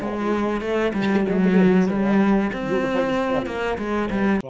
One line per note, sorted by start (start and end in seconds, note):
0.00 0.61 G#3
0.61 0.92 A3
0.93 1.25 G3
1.28 1.88 F#3
1.88 2.51 G3
2.53 3.46 C4
3.46 3.77 A#3
3.78 4.09 G#3
4.10 4.41 G3